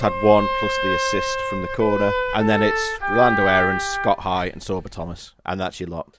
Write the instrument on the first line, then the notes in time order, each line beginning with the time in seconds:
oboe
0.00 C5
1.79 B4
2.38 A4
3.00 G4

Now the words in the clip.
had one plus the assist from the corner, and then it's Rolando Aaron, Scott High, and Sorba Thomas, and that's your lot.